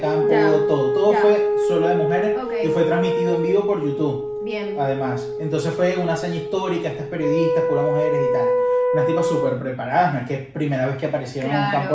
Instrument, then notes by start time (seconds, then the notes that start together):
horn
0.00 G#4
2.42 A#4
3.60 G#4
7.19 B4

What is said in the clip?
campo, todo. Todo fue solo de mujeres Ok. y fue transmitido en vivo por YouTube, Bien. además. Entonces fue una hazaña histórica, estas periodistas, puras mujeres y tal. Unas tipas súper preparadas, no es que es primera vez que aparecieron en un campo